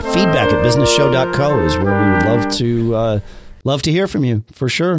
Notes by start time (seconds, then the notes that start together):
0.00 A3 C4 C5 D#5
0.38 A#3 D4 D5
0.58 D#4
0.74 F4 A#4
1.12 F3 C5
1.48 D#4 A4
1.84 G3 D4 G4 A#4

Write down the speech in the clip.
Feedback at businessshow.co is where we would love to uh, love to hear from you for sure.